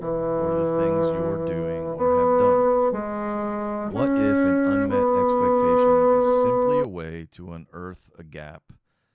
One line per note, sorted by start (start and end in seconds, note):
0.00 1.97 E3
1.97 2.92 B3
2.92 3.90 G#3
3.93 4.88 C#4
4.88 6.85 B3